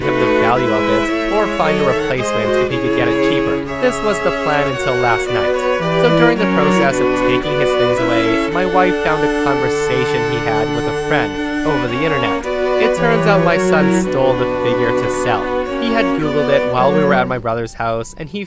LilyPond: <<
  \new Staff \with { instrumentName = "violin" } { \time 4/4 \tempo 4 = 111 b'4 e''2 dis''8 e''16 fis''16 | dis''4 cis''4.~ cis''16 e''4~ e''16~ | e''8. fis''4 d''8 cis''8 d''4 cis''16~ | cis''8. b'4 d''4 e''4 fis''16~ |
fis''1~ | fis''2. d''4 | cis''2 b'2~ | b'4 cis''4 d''4 cis''4 | }
  \new Staff \with { instrumentName = "violin" } { \time 4/4 fis'4 b'4 cis''2 | c''4 gis'4.~ gis'16 cis''4~ cis''16~ | cis''4.~ cis''16 b'2 ais'16~ | ais'8. fis'4 b'4. a'8.~ |
a'1~ | a'4. b'8 cis''4 b'4~ | b'4 ais'4 fis'2~ | fis'1 | }
  \new Staff \with { instrumentName = "viola" } { \time 4/4 dis'4 e'2 a'4 | gis'8 fis'8 e'4.~ e'16 gis'4~ gis'16~ | gis'8. fis'2 g'8 e'8 cis'16~ | cis'16 d'16 e'16 d'4 fis'4 e'4 d'16~ |
d'1~ | d'2 cis'4 fis'4 | g'4 fis'8 e'8 d'2~ | d'4 cis'4 b4 ais4 | }
  \new Staff \with { instrumentName = "cello" } { \time 4/4 a4 gis4 a8 gis8 fis8 dis8 | gis4 cis2~ cis8. cis'16~ | cis'8. ais4 b4 e4 fis16~ | fis8. b,4 b4 cis'4 d'16~ |
d'4.~ d'16 d2~ d16~ | d4 d'4 ais4 b4 | e4 fis4 b,2 | b4 ais4 b4 fis4 | }
>>